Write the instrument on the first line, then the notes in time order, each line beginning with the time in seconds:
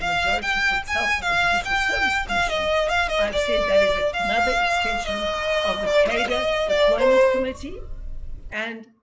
violin
0.00 F5
0.41 G5
0.87 G#5
1.21 F5
1.64 G5
2.28 F5
2.49 D#5
2.88 F5
3.08 D#5
3.32 D5
4.12 F5
5.04 D#5
5.86 D5
6.11 D#5 F5
6.29 D#5
6.68 D5
6.98 C5